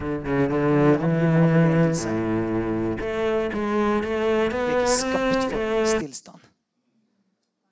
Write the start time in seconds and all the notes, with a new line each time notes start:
0.00 D3
0.25 C#3
0.49 D3
0.99 E3
1.97 A2
3.00 A3
3.53 G#3
4.03 A3
4.51 B3
4.99 C4
5.53 A3